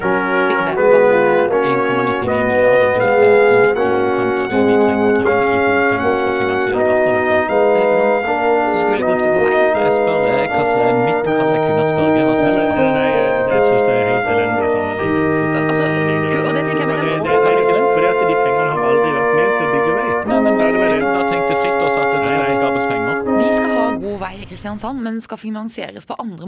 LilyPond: <<
  \new Staff \with { instrumentName = "trumpet" } { \time 4/4 \tempo 4 = 80 ais'4 b'4 cis''4 dis''4 | f''4 fis''2 f''4 | fis''4 dis''4 f''2 | dis''4 f''2 g''4~ |
g''2 f''4. dis''8~ | dis''2. f''4~ | f''4 d''2 dis''4 | f''2. dis''4 | }
  \new Staff \with { instrumentName = "horn" } { \time 4/4 fis'4. f'8 fis'2 | gis'4 fis'4 gis'2 | fis'2 b'4 ais'8 gis'8 | fis'4 b'4 ais'2~ |
ais'4 c''2 ais'4~ | ais'2. c''4~ | c''4 ais'2 gis'4~ | gis'1 | }
  \new Staff \with { instrumentName = "trombone" } { \time 4/4 cis'4 b4 cis'4 b4~ | b4 cis'4 gis4 cis'4~ | cis'4 dis'2 d'4 | dis'2 d'4 dis'4~ |
dis'2. d'4 | g'2. f'4~ | f'2. dis'4 | cis'2. dis'4 | }
  \new Staff \with { instrumentName = "tuba" } { \time 4/4 fis4 gis4 ais4 b4 | gis4 ais4 c'4 cis'4 | ais4 b4 gis4 ais4 | b8 ais8 gis4 ais4 dis4 |
dis'8 d'8 c'8 ais8 gis4 ais4 | dis2. a4~ | a4 ais2 c'4 | cis'2. c'4 | }
>>